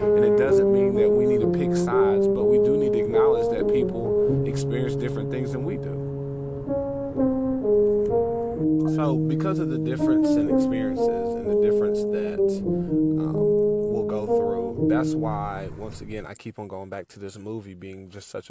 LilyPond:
\new Staff \with { instrumentName = "tuba" } { \time 4/4 \tempo 4 = 126 gis4 g4 gis4 f4 | g4 gis4. a8 ais8 gis8 | fis8 gis8 cis2.~ | cis2 cis'4 c'4 |
gis4 ais4 dis2~ | dis4 dis'8 d'8 c'4 ais4 | gis2 g8 f8 dis4 | gis2 ais4 dis4 | }